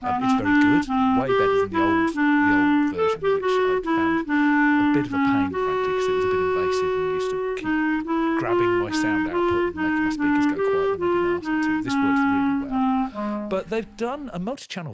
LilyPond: \new Staff \with { instrumentName = "clarinet" } { \time 4/4 \tempo 4 = 142 b8 c'8 d'4 c'4 g'4 | e'4 d'2 a'8 g'8 | fis'4 e'4 d'2 | cis'4 fis'2.~ |
fis'2 dis'4 e'4 | f'4 dis'4 f'4 dis'4 | d'4 g'4 f'4 dis'4 | cis'2 c'4 gis4 | }